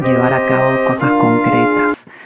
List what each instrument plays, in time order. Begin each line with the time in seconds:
0.00 tuba C4, trombone G4, horn C5, trumpet D#5
0.98 tuba D4, trombone F4, horn A#4, trumpet F5
1.47 horn G#4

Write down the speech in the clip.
llevar a cabo cosas concretas